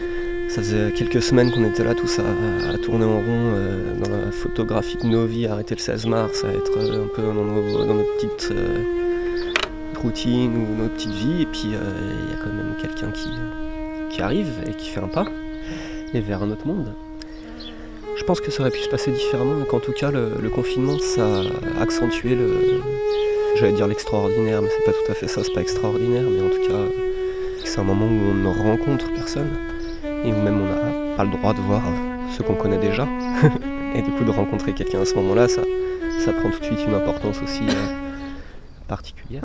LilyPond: \new Staff \with { instrumentName = "viola" } { \time 4/4 \tempo 4 = 50 f'1~ | f'4 g'4 gis'4 f'4 | dis'1~ | dis'2. gis'4~ |
gis'4 fis'4 e'8 fis'8 gis'4 | a'4 fis'2 e'4~ | e'4 d'4 b4 a8 b8 | cis'4 fis'4 e'8 d'8 cis'4 | }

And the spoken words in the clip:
ça faisait quelques semaines qu'on était là tous à, à tourner en rond euh, dans la photographie de nos vies, à arrêter le 16 mars, à être euh, un peu dans nos, dans nos petites euh, routines ou nos petites vies, et puis euh, il y a quand même quelqu'un qui, euh, qui arrive et qui fait un pas, et vers un autre monde. Je pense que ça aurait pu se passer différemment, mais qu'en tout cas, le, confinement, ça a accentué le. J'allais dire l'extraordinaire, mais c'est pas tout à fait ça, c'est pas extraordinaire, mais en tout cas, c'est un moment où on ne rencontre personne, et où même on n'a pas le droit de voir euh, ce qu'on connaît déjà. et du coup, de rencontrer quelqu'un à ce moment-là, ça, ça prend tout de suite une importance aussi euh, particulière.